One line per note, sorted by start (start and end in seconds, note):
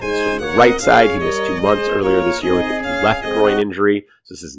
0.00 0.40 G#3
0.00 0.41 D#4
0.00 0.40 C5
0.00 0.38 G#5
0.38 0.58 A#3
0.38 0.81 A#4
0.38 0.61 C#5
0.38 0.79 F#5
0.58 0.79 C4
0.58 0.81 D#5
0.79 1.18 C#4
0.79 1.21 G#4
0.79 1.19 F5
0.79 1.00 F5
1.00 1.60 C#5
1.18 1.59 G3
1.18 1.61 A#4
1.18 2.00 D#5
1.61 2.01 G#3
1.61 2.02 G#4
1.61 2.03 C5
2.01 2.42 A#3
2.01 2.39 F4
2.01 2.42 A#4
2.01 2.41 C#5
2.39 2.80 C4
2.39 2.79 D#4
2.39 3.43 G#4
2.39 2.81 D#5
2.80 3.20 C#4
2.80 3.22 C#4
2.80 3.22 F5
3.22 3.62 G#3
3.22 3.62 C4
3.22 3.62 D#5
3.43 3.62 F#4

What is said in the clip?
This was on the right side. He missed two months earlier this year with a left groin injury, so this is